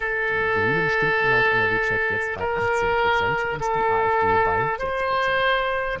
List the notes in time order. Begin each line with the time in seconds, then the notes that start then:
0.00 A4
2.39 A#4
3.60 A4
4.78 C5